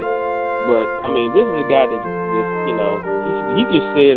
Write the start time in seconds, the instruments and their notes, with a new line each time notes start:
0.00 tuba A3, trombone F4, horn C5, trumpet F5
1.04 tuba A#3, horn A#4, trumpet D5
2.02 tuba F3, horn A4, trumpet C5
2.53 trombone D#4
3.02 tuba G3, trombone D4, horn G4, trumpet A#4